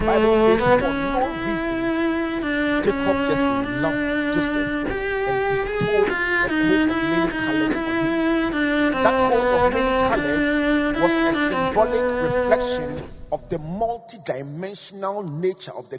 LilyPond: \new Staff \with { instrumentName = "cello" } { \time 4/4 \tempo 4 = 148 a4. b8 cis'4 e'4~ | e'2 d'4 cis'4~ | cis'4 d'2. | g'2 gis'4 f'4 |
dis'4 e'4 dis'4 e'4~ | e'4 d'4 c'4 b4 | c'4 d'2 e'4 | d'8 c'8 b2. | }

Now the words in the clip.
Bible says for no reason Jacob just loved Joseph and bestowed a coat of many colors on him. That coat of many colors was a symbolic reflection of the multi-dimensional nature of the